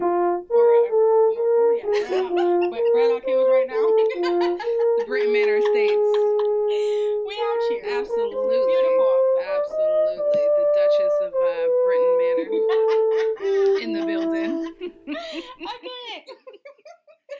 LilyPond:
\new Staff \with { instrumentName = "horn" } { \time 4/4 \tempo 4 = 130 f'4 ais'4 a'4 ais'4 | gis'8 fis'8 f'4 ais'4 c''4 | a'4 f'4 ais'4 gis'4~ | gis'1 |
ais'4 gis'8 ais'8 c''2~ | c''8 d''8 dis''4 d''2~ | d''8 c''8 b'2 a'4~ | a'4 g'4 e'2 | }